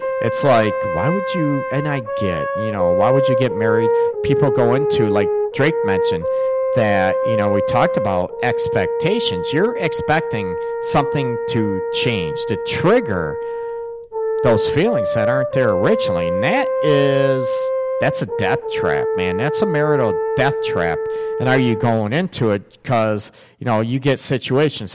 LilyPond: \new Staff \with { instrumentName = "horn" } { \time 4/4 \tempo 4 = 87 c''2. cis''4 | c''4 ais'4 gis'2 | ais'4 c''2. | ais'1~ |
ais'1~ | ais'8 a'4 d''4 c''4.~ | c''2~ c''8 ais'8 a'4~ | a'1 | }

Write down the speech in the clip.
it's like, why would you, and I get, you know, why would you get married? People go into, like Drake mentioned, that you know we talked about expectations you're expecting something to change to trigger those feelings that aren't there originally and that is that's a death trap man. That's a marital death trap. And are you going into it? Because you know you get situations.